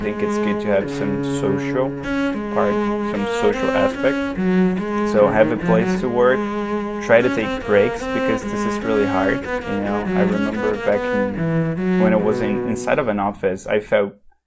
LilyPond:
\new Staff \with { instrumentName = "cello" } { \time 4/4 \tempo 4 = 148 gis2 cis2~ | cis4 cis'8. gis2 ais16~ | ais8. c'4 cis'4 fis4 gis16~ | gis8. cis8 dis8 f8 fis8 gis4~ gis16~ |
gis4.~ gis16 cis'8 c'8 ais4 c'16~ | c'8. gis4 cis'4. b8 ais16~ | ais16 gis8 fis8. cis'8 b8 ais8 b4 | e4 fis4 b,2 | }